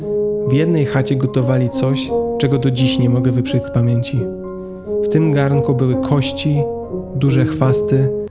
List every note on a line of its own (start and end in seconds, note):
0.00 1.38 G#3
1.39 1.72 C#4
1.72 2.07 C4
2.08 2.76 A#3
2.76 3.45 C4
3.45 4.14 C#4
4.17 4.84 F#3
4.84 5.51 G#3
5.51 5.85 A#3
5.91 6.22 C4
6.22 6.55 C#4
6.55 6.89 A#3
6.91 7.25 F#3
7.27 7.61 D#3
7.62 8.28 G#3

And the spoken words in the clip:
W jednej chacie gotowali coś, czego do dziś nie mogę wyprzeć z pamięci. W tym garnku były kości, duże chwasty,